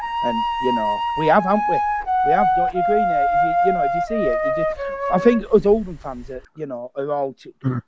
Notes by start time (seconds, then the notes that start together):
0.00 A#5
1.36 G#5
2.03 F#5
2.73 F5
4.07 D#5
4.76 C#5